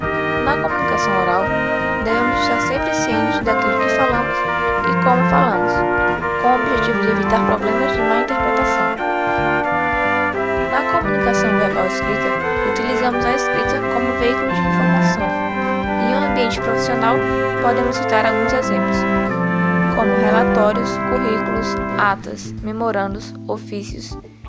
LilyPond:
<<
  \new Staff \with { instrumentName = "trumpet" } { \time 4/4 \tempo 4 = 87 dis''4 d''4 dis''4 f''4 | g''4 f''8 dis''8 d''4 c''4 | ais'4 d''2 e''4 | f''4 g''4 f''4 e''4 |
d''4 e''4 fis''4 g''4 | e''4 a''4 g''4. f''8 | e''2 f''4 e''4 | d''2 c''2 | }
  \new Staff \with { instrumentName = "trumpet" } { \time 4/4 ais'1~ | ais'4 c''4. ais'4 a'8 | f'4 ais'4. a'8 g'4 | a'4 f'4 d''4 g'8 a'8 |
b'4 c''2 d''4 | c''2. b'4 | g'2 a'4 e'4 | a'4 g'8 f'8 e'2 | }
  \new Staff \with { instrumentName = "trombone" } { \time 4/4 g'4 f'4 dis'4 f'4 | dis'8 d'8 c'4 f'2 | d'4 f'4 g'8 f'8 e'8 d'8 | c'4 d'2 e'8 f'8 |
g'2 a'4 g'4~ | g'4 f'8 e'8 d'8 c'8 d'4 | c'1~ | c'4 b4 g2 | }
  \new Staff \with { instrumentName = "cello" } { \time 4/4 dis4 ais4 c'4 d'4 | dis'4 a4 ais4 f4 | ais,4 ais8 a8 g4 c'8 ais8 | a4 ais4 b4 c'4 |
g4 c'4 b8 a8 b4 | c'4 f4 g2 | c4 c'8 b8 a4 g4 | f4 g4 c2 | }
>>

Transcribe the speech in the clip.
Na comunicação oral, devemos estar sempre cientes daquilo que falamos e como falamos, com o objetivo de evitar problemas de má interpretação. Na comunicação verbal escrita, utilizamos a escrita como veículo de informação. Em um ambiente profissional, podemos citar alguns exemplos, como relatórios, currículos, atas, memorandos, ofícios,